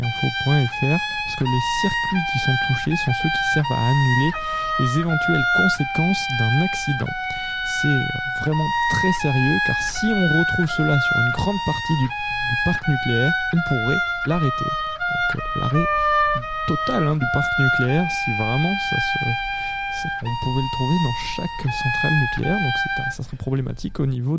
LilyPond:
\new Staff \with { instrumentName = "oboe" } { \time 4/4 \tempo 4 = 83 g''4 gis''4 ais''4 g''4 | gis''16 g''8. ais''4 dis''4 f''4 | g''4.~ g''16 fis''2 ais''16~ | ais''8. gis''4 fis''4 f''4 ais''16~ |
ais''8. gis''4 fis''4 f''4 dis''16~ | dis''8. f''8 dis''8 d''4 dis''4 f''16~ | f''8. g''2.~ g''16 | ais''2 gis''4 g''4 | }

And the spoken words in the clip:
Info.fr parce que les circuits qui sont touchés sont ceux qui servent à annuler les éventuelles conséquences d'un accident. C'est vraiment très sérieux car si on retrouve cela sur une grande partie du, parc nucléaire, on pourrait l'arrêter. Donc euh, l'arrêt total hein, du parc nucléaire si vraiment ça se on pouvait le trouver dans chaque centrale nucléaire donc c'est ça serait problématique au niveau